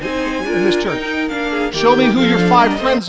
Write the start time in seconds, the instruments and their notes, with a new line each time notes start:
0.00 cello C4, viola D#4, violin C5 G#5
0.43 cello D4, viola F4, violin A#4
0.85 viola D#4, cello D#4, violin G5
1.28 cello A#3, viola D4, violin F5
1.50 violin G#4
1.72 cello D#3, viola A#3, violin G4 G5
2.15 cello F3, viola C4, violin A4 F5
2.36 viola D4
2.57 cello G3, violin A#4 D#5
2.78 cello A3, viola C4, violin C5